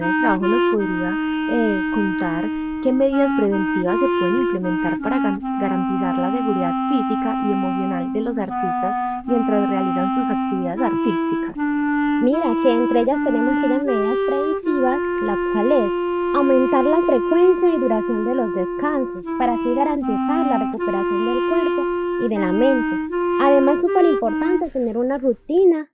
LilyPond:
\new Staff \with { instrumentName = "clarinet" } { \time 4/4 \tempo 4 = 78 dis'8 f'8 dis'2. | cis'8 dis'8 f'4 dis'8 cis'8 c'4~ | c'2. b4 | c'2 e'4 d'4 |
e'4 d'4 g'4 f'4~ | f'1~ | f'4 e'4 c'4 f'4~ | f'4 dis'4 f'4 g'8 dis'8 | }